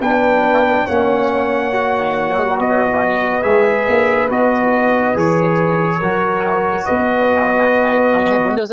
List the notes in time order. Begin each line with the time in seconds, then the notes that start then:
0.00 B3 D4 B4 G5
0.85 A#3 C#4 C#5 F#5
1.72 F#4
2.57 B3 B4 D#5
3.42 G#3 G#4 E5
3.87 A#3
4.29 B3 F#4 D#5
5.14 E3 G#4 C#5
5.99 F#3 F#4 A#4
6.85 B3 B4 D#5